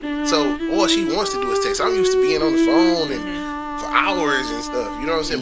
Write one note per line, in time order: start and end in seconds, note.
0.02 0.59 D4
0.59 1.17 E4
1.17 1.77 G4
1.77 2.37 F#4
2.40 2.96 E4
2.96 5.34 D4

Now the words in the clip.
so all she wants to do is text. I'm used to being on the phone and mm-hmm. For hours and stuff. You know what I'm saying?